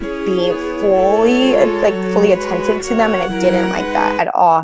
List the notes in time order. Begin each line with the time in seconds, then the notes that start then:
0.00 C#4 E4 G#4 C#5
0.46 B3
0.94 A3 A4
1.40 G#3 F4
1.88 F#3 F#4
2.31 G#3 B4
2.82 A#3 C#5 F#5
3.29 F#3 E4 A#4
3.72 G#3 D#4 B4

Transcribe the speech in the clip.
being fully like fully attentive to them, and I didn't like that at all.